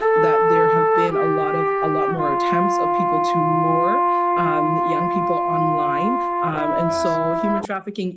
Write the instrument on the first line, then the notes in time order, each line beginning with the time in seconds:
trombone
0.00 A4
1.10 G4
2.17 F4
6.55 E4